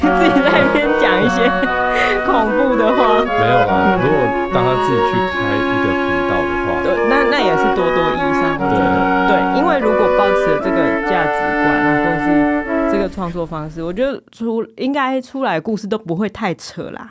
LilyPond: <<
  \new Staff \with { instrumentName = "flute" } { \time 4/4 \tempo 4 = 147 fis'4 gis'8 ais'8 b'4 cis''4 | dis''2 b'8 cis''8 dis''4 | f''4 fis''8. gis''4~ gis''16 ais''4~ | ais''4 gis''2.~ |
gis''2 fis''4 gis''4~ | gis''4 fis''2. | d''2 e''4 fis''4~ | fis''2. e''4 | }
  \new Staff \with { instrumentName = "oboe" } { \time 4/4 cis'2 fis'2~ | fis'2. b'8 dis''8 | cis''8 b'8 ais'8. b'16 cis''2~ | cis''1~ |
cis''4 d''4 ais'4 dis''4 | cis''4 ais'2. | b'2 a'2~ | a'1 | }
  \new Staff \with { instrumentName = "clarinet" } { \time 4/4 ais4 gis4 dis'4 ais4 | b4. cis'8 dis'8 e'8 fis'4 | gis'4 cis'8 fis'4 f'8 fis'4~ | fis'4 f'2.~ |
f'2 fis'2 | f'4 cis'2. | fis'4 g'4 e'4 d'4~ | d'2. e'4 | }
  \new Staff \with { instrumentName = "bassoon" } { \time 4/4 fis4 f4 dis4 fis4 | b,2 b4. ais8 | gis4 fis4 cis4 fis8 gis8 | ais8 fis8 cis'2.~ |
cis'4 ais4 dis'8 cis'8 b4 | cis'4 fis2. | b2 cis'4 d'4~ | d'4 d4 d'4 cis'4 | }
>>